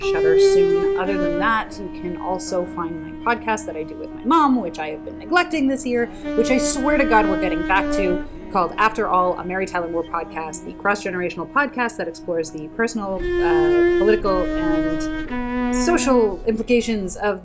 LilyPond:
\new Staff \with { instrumentName = "viola" } { \time 4/4 \tempo 4 = 118 g'2 d'4 dis'4~ | dis'1~ | dis'1~ | dis'16 d'4 dis'2 d'8.~ |
d'16 dis'2.~ dis'8.~ | dis'1~ | dis'2 f'2 | dis'2 b2 | }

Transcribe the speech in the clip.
Shudder soon. Other than that, you can also find my podcast that I do with my mom, which I have been neglecting this year, which I swear to God we're getting back to called After All, a Mary Tyler Moore podcast, the cross generational podcast that explores the personal, uh, political, and social implications of